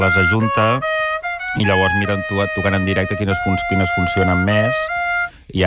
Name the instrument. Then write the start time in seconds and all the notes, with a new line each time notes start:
trumpet
0.00 F5
0.40 C#5
0.81 D#5
1.22 F5
1.39 F#5
1.63 G#5
2.04 D#5
3.29 F5
4.49 D#5
4.88 F5